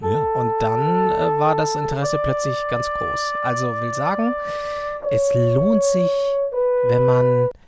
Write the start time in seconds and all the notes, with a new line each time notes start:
0.01 A4
2.01 D5
5.02 C#5
6.52 B4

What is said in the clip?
Ja. Und dann äh, war das Interesse plötzlich ganz groß. Also will sagen, es lohnt sich, wenn man